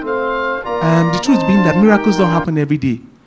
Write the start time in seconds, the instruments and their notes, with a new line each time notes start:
0.00 tuba A3, trombone C4, saxophone C5, oboe F5
0.63 tuba A#3, trombone F4, saxophone D5, oboe A#5
1.24 tuba C4, trombone D#4, saxophone C5, oboe A5
1.54 tuba D4, trombone F4
1.84 tuba D#4, trombone G4, saxophone A#4, oboe G5
2.16 tuba D4, trombone F4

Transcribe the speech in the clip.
Um, the truth being that miracles don't happen every day.